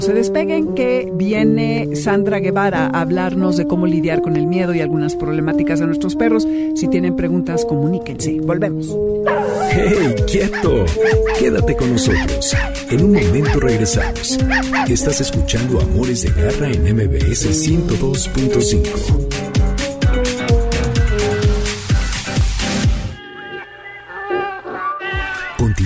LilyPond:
\new Staff \with { instrumentName = "tuba" } { \time 4/4 \tempo 4 = 88 g4 fis4 d4 g4 | c'4 d'8 dis'8 f'2 | d'4 dis'4 c'4 ais4 | dis4 gis2. |
a4 ais8 c'8 cis'4 gis4 | ais4 c'4 cis'4 fis4 | gis4 cis8 dis8 f8 fis8 gis4 | cis4 cis'8 b8 ais4 gis4 | }